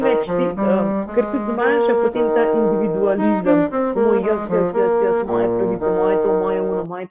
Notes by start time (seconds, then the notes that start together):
0.00 D#3
0.26 F3
0.56 G3
1.06 G#3
1.59 A#3
2.13 D#3
3.17 D#4
3.44 D4
3.70 C4
3.94 A#3
4.22 G#3
4.48 F3
4.72 A#3
5.26 A#2
5.79 D#3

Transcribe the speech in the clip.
več ti, um, ker tudi zmanjša potem ta individualizem, samo jaz, jaz, jaz, jaz, moje pravice, moje to, moje uno, moje